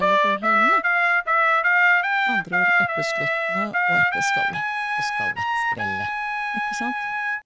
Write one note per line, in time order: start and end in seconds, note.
0.00 0.41 D5
0.42 0.83 E5
0.83 1.24 F5
1.26 1.63 E5
1.63 2.02 F5
2.02 2.43 G5
2.51 2.87 F5
2.87 3.70 E5
3.73 4.11 F5
4.11 4.52 G5
4.53 5.35 G#5
5.35 5.76 A#5
5.77 7.42 G#5